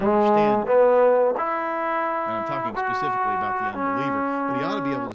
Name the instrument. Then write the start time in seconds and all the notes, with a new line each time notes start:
trombone
0.00 G#3
0.66 B3
1.37 E4
2.75 F#4
3.73 C#4